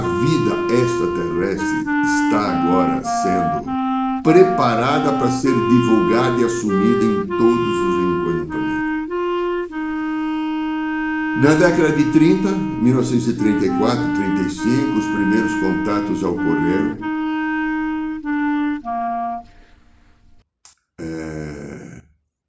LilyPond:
\new Staff \with { instrumentName = "clarinet" } { \time 4/4 \tempo 4 = 99 f'2~ f'8 dis'8 d'4 | c'4 ais4 c'4 ais4 | c'4 f'2 g'4 | f'2 dis'4 f'4 |
dis'1~ | dis'2 d'8 c'8 d'4 | dis'2. d'4 | dis'2 d'4 ais4 | }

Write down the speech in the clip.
vida extraterrestre está agora sendo preparada para ser divulgada e assumida em todos os rincões do planeta. Na década de 30, 1934, 35, os primeiros contatos já ocorreram. É...